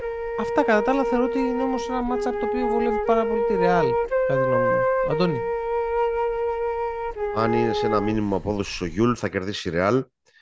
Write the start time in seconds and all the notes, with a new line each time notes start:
0.00 A#4
2.07 G#4
3.05 A#4
4.10 C5
5.09 A#4
7.15 G#4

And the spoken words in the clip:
αυτά κατά τα άλλα θεωρώ ότι είναι όμως ένα ματς από το οποίο βολεύει πάρα πολύ τη Real, κατά τη γνώμη μου. Αντώνη. Αν είναι σε ένα μίνιμουμ απόδοσης ο Γιούλ θα κερδίσει η Real.